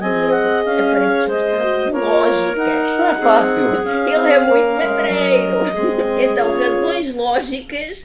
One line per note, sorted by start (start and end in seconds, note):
0.00 0.65 C4
0.00 1.61 G#4
0.00 0.96 D#5
0.00 0.30 G#5
0.30 0.62 F#5
0.65 1.26 C#4
0.65 1.29 F5
0.98 1.27 C#5
1.26 1.90 G#3
1.26 1.91 C5
1.26 1.92 D#5
1.61 1.92 F#4
1.92 2.55 A#3
1.92 2.54 F4
1.92 3.18 A#4
1.92 2.56 C#5
2.54 3.81 D#4
2.54 3.19 D#4
2.54 3.85 F#5
3.18 3.84 C4
3.18 4.46 G#4
3.84 4.13 C#4
3.84 5.76 C#4
3.84 5.12 F5
4.13 4.45 C4
4.46 4.80 A#3
4.46 5.73 A#4
4.82 5.08 G#3
5.08 5.72 F#3
5.08 6.38 D#5
5.73 6.37 G#3
5.73 6.40 C4
5.73 7.01 G#4
6.37 7.01 C#3
6.37 7.03 F4
6.37 7.02 C#5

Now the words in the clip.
o medo aparece disfarçado de lógica. Isto não é fácil. Ele é muito matreiro. Então, razões lógicas